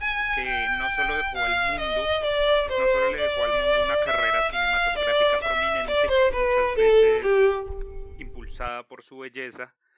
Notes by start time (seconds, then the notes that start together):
0.00 G#5
0.44 G5
1.34 F5
1.78 D#5
2.23 D5
2.69 C5
3.17 D5
4.06 E5
4.52 F5
4.95 D5
5.41 E5
5.87 D5
6.08 C5
6.32 B4
6.75 A4
7.22 G4